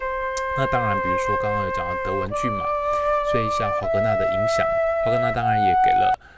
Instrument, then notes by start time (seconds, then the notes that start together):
flute
0.00 C5
2.29 D5
3.81 E5
5.38 F#5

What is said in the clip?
那当然，比如说刚刚有讲到德文剧嘛，所以像华格纳的影响，华格纳当然也给了